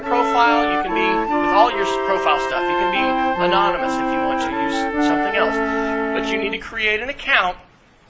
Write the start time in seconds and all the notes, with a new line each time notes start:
0.00 C#4 A4 E5 A5
0.43 D4 D5 F#5
0.84 A3 E4 C#5 A5
1.27 D4 F4 D5
1.67 E4 G4 C5 A#5
2.52 F4 A5
2.92 C4 E4 G5
3.34 F3 F4 A5
3.77 C4 E4 G5
4.39 A#4
4.49 C#4 A4 A5
4.71 G5
4.91 D4 F#5
5.32 A3 C#4 E5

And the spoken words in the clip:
profile. You can be, with all your profile stuff, you can be anonymous if you want to. Use something else. But you need to create an account.